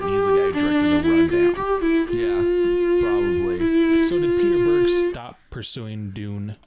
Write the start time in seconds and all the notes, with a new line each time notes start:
0.00 G4
0.53 D4
1.03 E4
1.29 F4
1.55 G4
1.81 E4
2.07 F4
3.59 E4
4.10 F4